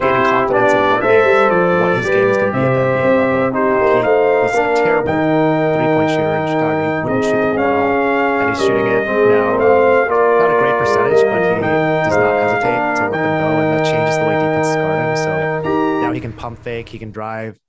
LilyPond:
<<
  \new Staff \with { instrumentName = "trumpet" } { \time 4/4 \tempo 4 = 119 c''4 d''4 e''4 d''4~ | d''4 e''2 c''4 | f''2 g''2~ | g''2 dis''4 f''4~ |
f''4 dis''2 f''4 | d''2 dis''4 g''4 | f''2 g''2~ | g''2. ais''4 | }
  \new Staff \with { instrumentName = "horn" } { \time 4/4 g'2 c''2 | b'4 c''2 g'4 | c''4 ais'2.~ | ais'2 gis'2~ |
gis'4 ais'4 gis'8. ais'16 c''4 | ais'1 | c''4 ais'2.~ | ais'1 | }
  \new Staff \with { instrumentName = "trombone" } { \time 4/4 e'4 d'4 a'2 | g'2. dis'4~ | dis'4 d'4 dis'2~ | dis'2. cis'4~ |
cis'2 c'2 | f'2 ais4 dis'4~ | dis'4 d'4 dis'2~ | dis'2. g'4 | }
  \new Staff \with { instrumentName = "tuba" } { \time 4/4 c'4 b4 a8 g8 f4 | g4 c4 c'4. ais8 | a4 ais4 dis2~ | dis2 c'4 cis'4~ |
cis'4 g4 gis4 a4 | ais4. gis8 g8 f8 dis4 | gis4 ais4 dis2~ | dis2. dis'4 | }
>>